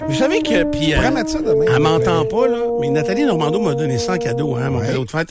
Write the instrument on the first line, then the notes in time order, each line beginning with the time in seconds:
tuba
0.00 D#4
0.45 D4
0.95 D#4
1.43 A3
2.35 A#3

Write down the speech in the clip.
Mais vous savez que, puis, pourrais euh, mettre ça demain, Elle le m'entend pas, là. Mais Nathalie Normando m'a donné ça en cadeau, hein, mon Ouais. cadeau de fête.